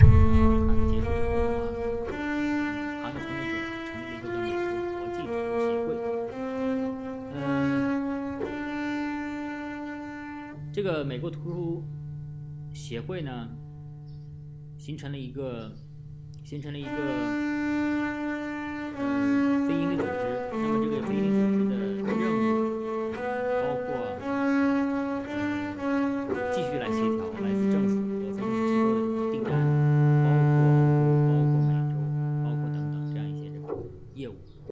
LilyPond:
\new Staff \with { instrumentName = "double bass" } { \time 4/4 \tempo 4 = 57 a4 ais4 d'4 e'4 | f'4 ais4 c'4 cis'4 | d'2 d2~ | d1 |
d'2 cis'4 b8 a8 | g4 a4 b4 cis'4 | d'8 cis'8 b8 a8 g4 a4 | d1 | }